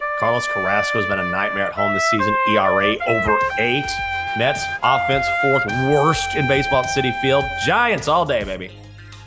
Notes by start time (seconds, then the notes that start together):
0.00 D5
1.76 E5
2.18 C5
2.63 D5
2.99 F5
3.07 E5
3.27 C5
3.49 G5
4.82 F5
5.67 G5